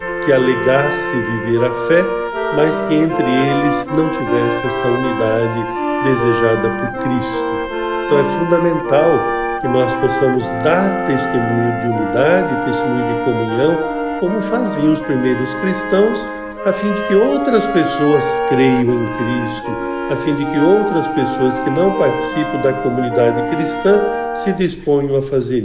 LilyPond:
<<
  \new Staff \with { instrumentName = "flute" } { \time 4/4 \tempo 4 = 78 c''2 d''4 e''4 | f''4 g''2 a''4 | g''2 a''4. g''8~ | g''4. f''2~ f''8~ |
f''4. g''8 f''8 dis''4 c''8~ | c''4. dis''4 f''4 g''8~ | g''8 gis''2 g''4.~ | g''4 f''2 g''4 | }
  \new Staff \with { instrumentName = "oboe" } { \time 4/4 a'2 ais'2 | c''8 d''8 c''2~ c''8 d''8~ | d''4 c''2~ c''8 d''8~ | d''8 c''8 g'8 a'2 ais'8~ |
ais'2.~ ais'8 gis'8~ | gis'4. c''4 cis''4.~ | cis''8 c''4 ais'2~ ais'8 | c''2 ais'2 | }
  \new Staff \with { instrumentName = "clarinet" } { \time 4/4 f'2. g'4 | f'4 e'8 f'8 g'8 e'8 f'4~ | f'4 e'4 f'2~ | f'8 e'4 c'2 d'8~ |
d'4. dis'8 d'8 dis'4.~ | dis'4. gis'2 ais'8~ | ais'8 dis'4 f'4 dis'4.~ | dis'2 d'4 ais4 | }
  \new Staff \with { instrumentName = "bassoon" } { \time 4/4 f2 ais4 a8 g8 | a8 b8 c'8 d'8 e'8 c'8 f'8 d'8 | ais8 g8 c'8 ais8 a8 g8 f8 ais8~ | ais8 c'4 f2 ais8~ |
ais4. dis4 g4 gis8~ | gis2~ gis8 cis'4 ais8~ | ais8 gis4 cis'4 dis'4 c'8~ | c'8 ais8 gis4 ais4 dis4 | }
>>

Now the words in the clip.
que alegasse viver a fé, mas que entre eles não tivesse essa unidade desejada por Cristo. Então é fundamental que nós possamos dar testemunho de unidade, testemunho de comunhão, como faziam os primeiros cristãos, a fim de que outras pessoas creiam em Cristo, a fim de que outras pessoas que não participam da comunidade cristã se disponham a fazer